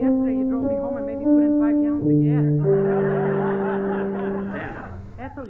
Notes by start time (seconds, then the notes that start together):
0.00 C4
0.62 C#4
1.23 D4
2.01 D3
2.62 G3